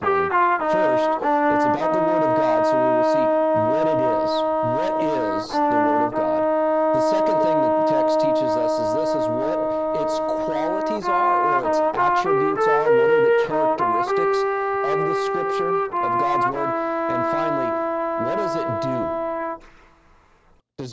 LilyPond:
\new Staff \with { instrumentName = "trombone" } { \time 4/4 \tempo 4 = 98 g'8 f'8 dis'4 d'4 dis'4~ | dis'1~ | dis'4 d'4 dis'2~ | dis'1~ |
dis'2 f'4 dis'8 f'8 | g'8 a'8 ais'4 dis'8 f'8 g'4~ | g'2 f'4 e'4~ | e'1 | }